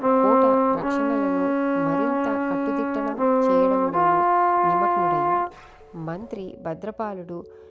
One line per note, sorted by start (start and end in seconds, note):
0.00 0.79 C4
0.82 3.17 C#4
3.17 3.92 C4
3.92 5.50 F4